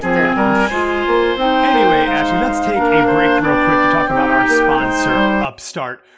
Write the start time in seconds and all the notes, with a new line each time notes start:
0.00 F3 C4 G#4 G#5
0.35 G3 A#4
0.69 G#3 F4 C5
1.07 A#3
1.36 C4 D#4 G5
1.72 A#3
2.06 G#3 F5
2.75 A#3 D4 A#4
3.07 C5
3.42 B3 D5 G5
4.07 C4 D#4 G4
4.48 A#3
4.79 G#3 C5
5.14 G3